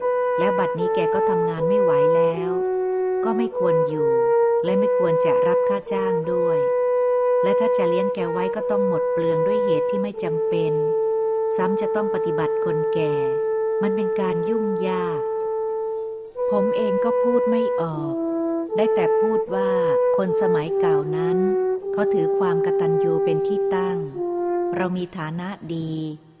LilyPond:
\new Staff \with { instrumentName = "horn" } { \time 4/4 \tempo 4 = 77 b'4 a'4 b'4 fis'4~ | fis'8 b'8 ais'4 b'4. ais'8 | b'2~ b'8 ais'8 b'4~ | b'4 a'2.~ |
a'1~ | a'4 b'2 e'4 | a'4 b'4 a'8 g'8 fis'4 | g'2. f'4 | }